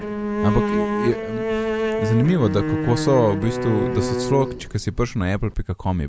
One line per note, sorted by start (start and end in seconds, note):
0.00 1.11 G#3
1.11 2.24 A3
2.27 3.41 D#3
3.41 4.54 B2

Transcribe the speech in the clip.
Ampak je, zanimivo, da kako so v bistvu, da so celo, če si prišel na Apple.com, je